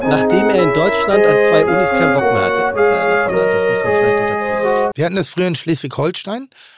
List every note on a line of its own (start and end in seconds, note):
0.00 0.54 C4
0.00 0.57 D#4
0.00 0.82 G#4
0.00 0.27 G#5
0.29 0.56 F#5
0.54 1.09 C#4
0.54 1.11 E4
0.54 1.10 E5
0.82 1.09 A#4
1.10 1.66 G#3
1.10 2.19 G#4
1.10 1.65 C5
1.10 1.64 D#5
1.65 1.90 C#4
1.65 4.37 C#5
1.65 2.17 F5
1.90 2.18 C4
2.17 2.72 A#3
2.17 2.73 F#4
2.17 2.72 F#5
2.72 3.27 G#3
2.72 3.29 G#4
2.72 3.28 F5
3.28 3.83 F#3
3.28 3.84 A#4
3.28 4.92 D#5
3.84 4.92 G#3
3.84 4.64 G#4
4.38 4.92 C5
4.64 4.91 F#4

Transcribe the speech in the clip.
Nachdem er in Deutschland an zwei Unis keinen Bock mehr hatte, ist er nach Holland. Das muss man vielleicht noch dazu sagen. Wir hatten das früher in Schleswig-Holstein.